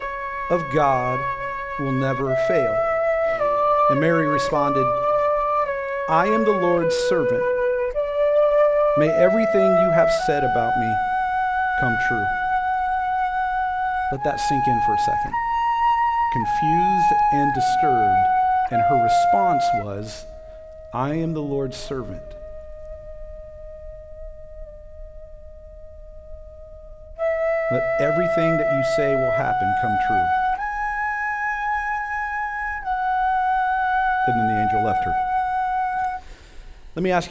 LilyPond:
\new Staff \with { instrumentName = "flute" } { \time 4/4 \tempo 4 = 53 cis''2 e''4 d''8 cis''8 | d''4 cis''4 b'4 d''4 | e''4 fis''2.~ | fis''8 gis''4 ais''4 gis''4 fis''8~ |
fis''8 f''4 dis''2~ dis''8~ | dis''1 | e''2 fis''4 gis''4~ | gis''4 fis''2. | }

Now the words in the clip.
of God will never fail. And Mary responded, I am the Lord's servant. May everything you have said about me come true. Let that sink in for a second. Confused and disturbed, and her response was, I am the Lord's servant. Let everything that you say will happen come true. And then the angel left her. Let me ask